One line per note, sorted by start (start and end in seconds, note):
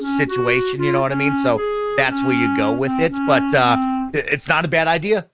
0.00 0.25 C#4
0.26 0.76 F#4
0.76 1.01 F4
1.06 1.54 C#4
1.54 2.05 G#4
2.06 2.81 C#4
2.81 3.07 C4
3.09 3.59 C#4
3.59 4.10 C4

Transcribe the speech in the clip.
situation. You know what I mean? So that's where you go with it. But uh it's not a bad idea.